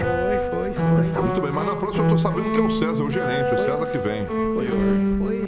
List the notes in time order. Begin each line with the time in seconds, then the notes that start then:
0.00 B3
0.77 E3
1.19 F#3
1.57 G#3
1.95 E3
2.33 A3
3.11 B3
4.28 A3
4.68 G3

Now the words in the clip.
Foi, foi, foi. Muito bem, mas na próxima eu tô sabendo que é o César, o gerente, o Coisas- César que vem. Coisas- Foi.